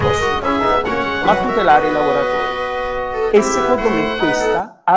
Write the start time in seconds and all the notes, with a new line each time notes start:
0.00 G#3 G#4 B4 D#5
0.17 F#4 A#4
0.41 C#4 E4 G#4 E5
0.60 B3 D#4
0.84 A#3 C#4 C#5 F#5
1.02 G#3
1.24 F#3 F#4 B4
1.45 A#4 E5
1.68 B3 B4 D#5
3.13 A4
3.34 C4 E4 G4 E5
3.58 B3
3.77 A3 C5 F#5
4.18 B3 D#4 B4
4.39 A4